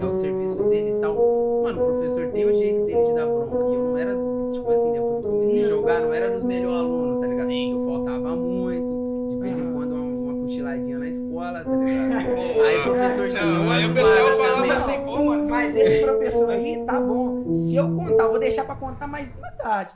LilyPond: \new Staff \with { instrumentName = "tuba" } { \time 4/4 \tempo 4 = 103 fis4 gis4 ais4 b4 | gis4 ais4 b2 | ais4 gis4 ais4 b4~ | b1~ |
b1 | c'4 b8 a8 b4 e4 | a4 b8 cis'8 d'4 a4 | ais4 b4 e4 a4 | }